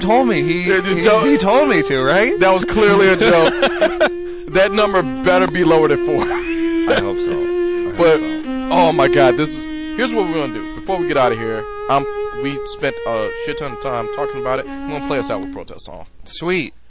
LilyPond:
\new Staff \with { instrumentName = "viola" } { \time 4/4 \tempo 4 = 123 f'4. g'8 a'4 g'4 | f'1~ | f'4~ f'16 g'4 c'4 f'8.~ | f'4~ f'16 e'4 f'4.~ f'16~ |
f'16 dis'4 c'4 f'4 dis'8.~ | dis'2~ dis'16 f'8 g'8 gis'8.~ | gis'2~ gis'16 ais'4.~ ais'16 | gis'2 cis'2 | }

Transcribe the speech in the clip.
told me, he he, he told me to, right? That was clearly a joke. that number better be lower than four. I hope so. I hope But- so. Oh my god, this is here's what we're gonna do. Before we get out of here, um we spent a shit ton of time talking about it. I'm gonna play us out with protest song. Sweet.